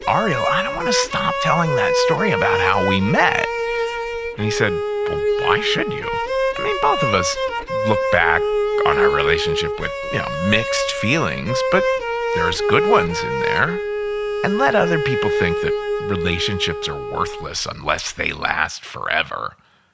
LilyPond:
\new Staff \with { instrumentName = "violin" } { \time 4/4 \tempo 4 = 110 cis''4. b'8 cis''4 b'4 | ais'4 b'8 ais'2~ ais'8 | gis'2. ais'8 c''8 | cis''4. c''16 ais'16 c''4 gis'4~ |
gis'2 cis''2~ | cis''4 c''4 ais'4 gis'4 | ais'4 gis'2.~ | gis'1 | }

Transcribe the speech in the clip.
Ariel, I don't want to stop telling that story about how we met. And he said, Well, why should you? I mean, both of us look back on our relationship with, you know, mixed feelings, but there's good ones in there. And let other people think that relationships are worthless unless they last forever.